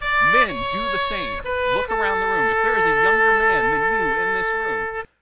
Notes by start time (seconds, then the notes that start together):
0.00 D5
0.47 C#5
1.44 B4
1.88 A4